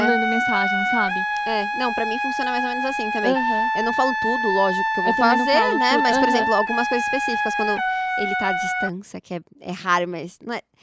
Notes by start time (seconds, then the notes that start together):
0.00 F#5
1.08 G#5
3.34 A5
6.67 G#5
7.77 F#5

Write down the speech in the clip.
mandando mensagem, sabe? É, não, pra mim funciona mais ou menos assim também. Aham. Eu não falo tudo, lógico, que eu vou Eu fazer, né? tudo, Mas, por aham. exemplo, algumas coisas específicas, quando ele tá à distância, que é, é raro, mas não, é-